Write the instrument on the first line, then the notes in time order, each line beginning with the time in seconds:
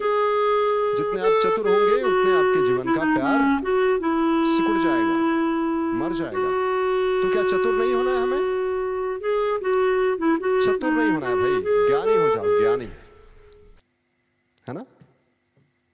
clarinet
0.00 G#4
1.20 A4
1.62 G#4
2.00 F#4
2.83 E4
2.99 D#4
3.20 C#4
3.61 F#4
3.99 E4
6.31 F#4
9.20 G#4
9.61 F#4
10.17 E4
10.39 F#4
10.78 D#4
11.21 F#4
11.61 G#4
12.01 A4
12.39 G#4